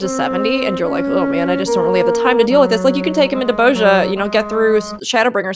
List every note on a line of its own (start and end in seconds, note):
0.00 0.82 C4
0.82 1.65 C#4
1.65 2.48 A#3
2.49 3.31 F#3
3.31 3.72 G#3
3.73 4.14 F#3
4.14 4.98 G#3